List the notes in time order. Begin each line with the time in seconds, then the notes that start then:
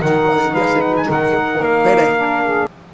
0.00 D#3 D#4 A#4 F#5
0.51 G#3 B4 F5
0.81 F#5
0.96 G#5
1.08 D#3 A#4 F#5
1.60 A#3 F5
2.16 D4
2.44 G#4